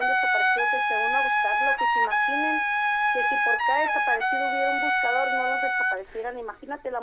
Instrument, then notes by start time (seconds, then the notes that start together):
trumpet
0.00 F#5
0.57 G#5
1.78 A#5
2.09 G#5
3.59 A#5
3.87 G#5
4.20 F#5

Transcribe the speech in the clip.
un desaparecido que se una a buscarlo, que se imaginen que si por cada desaparecido hubiera un buscador, no los desaparecieran. Imagínate la